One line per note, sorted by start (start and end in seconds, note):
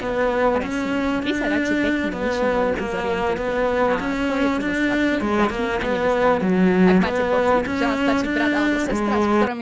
0.00 0.61 B3
0.62 1.22 C#4
1.22 2.12 D4
2.12 2.73 B3
2.79 3.37 A#3
3.37 3.98 B3
4.00 4.61 C#4
4.61 5.20 D4
5.20 5.49 G#3
5.49 5.80 A#3
5.82 6.41 B3
6.41 7.02 F#3
7.03 7.64 B3
7.66 8.24 C#4
8.24 8.86 D4
8.91 9.48 G#3